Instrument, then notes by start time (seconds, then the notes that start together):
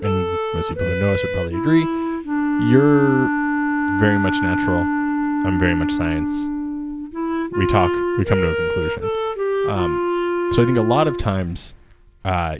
clarinet
0.00 A4
0.75 B4
1.49 E4
2.23 D4
7.11 E4
7.50 F4
8.24 A#4
8.99 A4
9.35 G4
9.74 F4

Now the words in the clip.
and most people who know us would probably agree, you're very much natural. I'm very much science. We talk, we come to a conclusion. Um, so I think a lot of times, uh,